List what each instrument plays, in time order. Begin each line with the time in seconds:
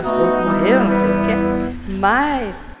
0.00 bassoon B2, clarinet A3, oboe D#4, flute F#4
0.42 clarinet G3, flute E4
0.86 bassoon E2, oboe B3